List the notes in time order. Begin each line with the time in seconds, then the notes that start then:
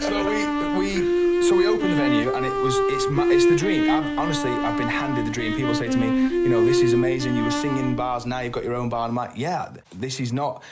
0.00 D4
0.93 F4
1.80 D4
2.24 G4
3.15 F4
3.61 D#4
4.01 D4
5.38 D#4
5.60 D4
5.85 C4
6.30 F4
7.18 D4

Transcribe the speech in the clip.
So we we so we opened the venue and it was it's my, it's the dream. I've honestly I've been handed the dream. People say to me, you know, this is amazing. You were singing bars, now you've got your own bar. I'm like, yeah, this is not.